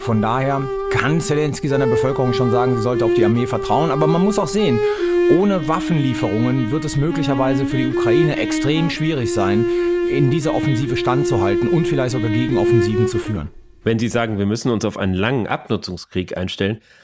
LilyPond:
\new Staff \with { instrumentName = "viola" } { \time 4/4 \tempo 4 = 144 g'1 | a'4 g'2 f'4 | g'2. gis'4 | f'4 dis'2.~ |
dis'4 cis'4. dis'8 f'4 | dis'4 cis'8 dis'8 f'2~ | f'4 dis'4 f'2~ | f'4 dis'4 f'4 fis'8 f'16 dis'16 | }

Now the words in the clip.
Von daher kann Zelensky seiner Bevölkerung schon sagen, sie sollte auf die Armee vertrauen. Aber man muss auch sehen, ohne Waffenlieferungen wird es möglicherweise für die Ukraine extrem schwierig sein, in dieser Offensive standzuhalten und vielleicht sogar Gegenoffensiven zu führen. Wenn Sie sagen, wir müssen uns auf einen langen Abnutzungskrieg einstellen,